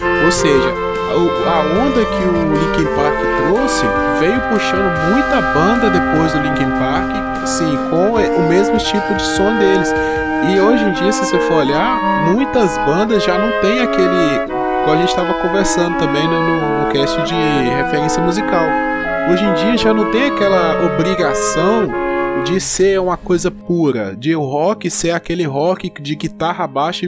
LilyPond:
<<
  \new Staff \with { instrumentName = "flute" } { \time 4/4 \tempo 4 = 85 c''2 d''2 | c''4 d''4 dis''2~ | dis''2.~ dis''8 f''8~ | f''8 g''2.~ g''8 |
gis''8 ais''4 gis''4 dis''4 e''8~ | e''8 fis''4 gis''2 fis''8 | e''8 fis''4. gis''4 e''4 | cis''4 dis''2 cis''4 | }
  \new Staff \with { instrumentName = "oboe" } { \time 4/4 a'8 ais'8 c''2~ c''8 ais'8 | a'4 g'2.~ | g'2.~ g'8 ais'8~ | ais'2.~ ais'8 c''8~ |
c''8 cis''4 b'4 c''4 cis''8~ | cis''8 b'2 cis''4. | b'8 cis''8 b'8 a'8 gis'2 | cis''2 c''4 gis'4 | }
  \new Staff \with { instrumentName = "clarinet" } { \time 4/4 f'8 g'8 a'2~ a'8 g'8~ | g'8 f'8 dis'8 d'8 c'2~ | c'2.~ c'8 d'8~ | d'8 dis'2.~ dis'8~ |
dis'2~ dis'8 gis'4.~ | gis'8 fis'4 e'2~ e'8~ | e'4. dis'4. cis'8 dis'8 | e'4 a'4 gis'8 fis'8 f'4 | }
  \new Staff \with { instrumentName = "bassoon" } { \time 4/4 f2 fis4 g4 | a4 b4 c'2 | c2~ c8 c'4 ais8~ | ais8 dis'4 dis4 dis'8 d'8 c'8 |
ais8 gis8 g8 gis2 cis'8~ | cis'8 dis'4 e'8 dis'8 cis'8 b8 a8 | gis8 a8 b4 c'4 cis'8 b8 | a8 gis8 fis4 gis4 cis4 | }
>>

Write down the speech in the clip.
Ou seja, a onda que o Linkin Park trouxe veio puxando muita banda depois do Linkin Park, sim, com o mesmo tipo de som deles. E hoje em dia, se você for olhar, muitas bandas já não tem aquele. Como a gente estava conversando também no, no cast de referência musical. Hoje em dia já não tem aquela obrigação de ser uma coisa pura, de o rock ser aquele rock de guitarra baixa e